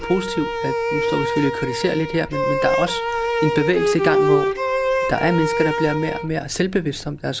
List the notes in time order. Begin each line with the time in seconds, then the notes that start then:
0.00 A#4
2.31 C5
2.86 A#4
3.73 G#4
3.98 G4
4.55 C5
5.13 A#4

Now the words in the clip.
positivt, at nu står vi selvfølgelig og kritiserer lidt her, men, men der er også en bevægelse i gang, hvor der er mennesker, der bliver mere og mere selvbevidste om deres